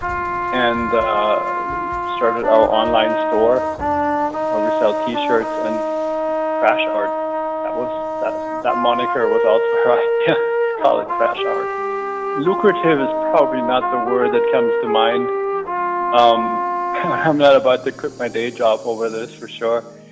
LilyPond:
\new Staff \with { instrumentName = "trombone" } { \time 4/4 \tempo 4 = 111 f'1~ | f'8 d'8 dis'2 d'4 | dis'4. d'8 dis'2~ | dis'1 |
f'4 ais'2. | dis'8 f'8 g'2 f'4 | dis'4. f'8 g'16 gis'16 ais'4 gis'8 | g'4 f'2. | }